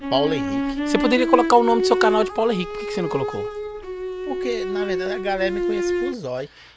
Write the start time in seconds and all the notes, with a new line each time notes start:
0.00 C#4
0.76 D4
1.15 E4
1.51 F#4
2.28 G#4
3.83 F#4
5.37 F4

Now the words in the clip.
Paulo Henrique. Você poderia colocar o nome do seu canal de Paulo Henrique. Por que, que você não colocou? Porque, na verdade, a galera me conhece por Zói.